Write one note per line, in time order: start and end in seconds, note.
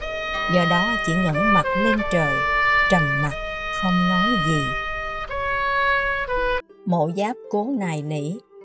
0.00 1.32 D#5
1.33 1.63 D5
1.63 1.96 C5
1.98 3.29 D5
3.29 5.27 D#5
5.29 6.27 C#5
6.27 6.60 B4